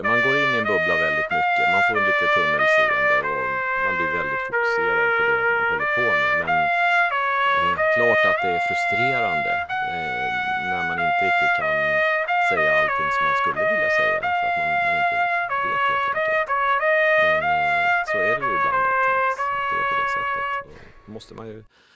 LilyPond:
\new Staff \with { instrumentName = "trumpet" } { \time 4/4 \tempo 4 = 93 d''4 dis''4 f''4 d''4 | dis''8 d''8 c''2 ais'4~ | ais'4 d''4 f''4 cis''4 | dis''4 f''2 fis''4~ |
fis''4 f''4 dis''4 f''8 dis''8 | cis''4 dis''4 f''2 | cis''4 dis''8 cis''8 dis''4 f''4 | dis''8 cis''8 c''4 cis''2 | }